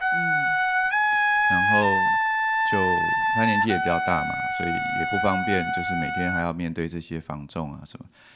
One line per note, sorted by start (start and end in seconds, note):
0.00 0.91 F#5
0.91 1.82 G#5
1.82 3.66 A5
3.68 6.44 F#5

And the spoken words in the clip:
嗯，然后就她年纪也比较大嘛，所以也不方便，就是每天还要面对这些房仲啊什么，